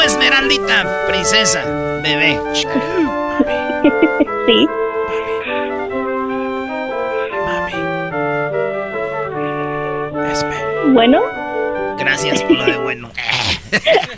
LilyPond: <<
  \new Staff \with { instrumentName = "trumpet" } { \time 4/4 \tempo 4 = 148 d''4. e''8 fis''4 e''4 | fis''2 g''8 a''4.~ | a''8 g''4 f''4 e''4 c''8~ | c''4. d''8 e''16 f''16 e''8 c''8 g''8~ |
g''2 a''4 g''4 | f''4 e''2 d''4~ | d''4 fis''4 e''4 fis''4~ | fis''4 g''8 a''8 e''2 | }
  \new Staff \with { instrumentName = "horn" } { \time 4/4 a'4 b'8 cis''8 d''4 cis''4 | d''4 a'2~ a'8 d''8~ | d''4. c''4 b'4 a'8~ | a'4. g'2~ g'8~ |
g'8 c''4. d''4 cis''4 | d''2 cis''4 a'4~ | a'4 d''4 cis''8 b'8 a'4 | b'4. d''8 b'4 a'8 g'8 | }
  \new Staff \with { instrumentName = "trombone" } { \time 4/4 fis'4 g'4 a'2~ | a'4 d'4. e'4 f'8~ | f'8 d'2 e'4.~ | e'4. d'4 c'4.~ |
c'8 dis'8 e'4 f'4 g'4 | a'4 ais'8 g'8 e'8 a'16 g'16 fis'4~ | fis'4 a'4. g'8 fis'8 e'8 | d'2. cis'4 | }
  \new Staff \with { instrumentName = "tuba" } { \time 4/4 d'4 g4 fis8 g8 a4 | d4 d'4. cis'4 d'8~ | d'8 b4 a4 gis4 a8~ | a4. b4 c'4.~ |
c'4 ais8 a8 g8 f8 e4 | d4 g4 a4 d4~ | d4 d'4 a4 d'8 cis'8 | b8 a8 g8 fis8 g4 a4 | }
>>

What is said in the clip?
Esmeraldita, princesa, bebé. Mami. Sí. Mami. Mami. Esme. Bueno. Gracias por lo de bueno.